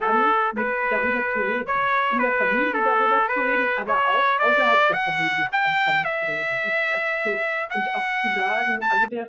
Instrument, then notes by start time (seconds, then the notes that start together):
trumpet
0.00 A4
0.56 B4
1.66 C#5
2.18 B4
2.73 A4
3.28 B4
3.87 C#5
4.39 D5
4.93 F#5
5.51 G5
6.04 E5
7.69 F#5
8.80 A5